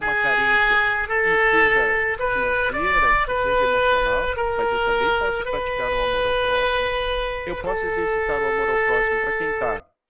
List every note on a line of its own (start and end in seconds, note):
0.00 1.08 G#4
1.08 2.17 A4
2.19 2.73 B4
2.73 3.27 D5
3.27 4.36 B4
4.36 5.45 A#4
5.45 7.63 B4
7.66 9.80 A4